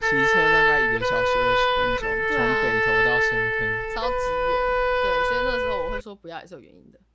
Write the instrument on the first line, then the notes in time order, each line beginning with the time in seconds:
oboe
0.01 A4
1.00 B4
2.00 A4
4.01 B4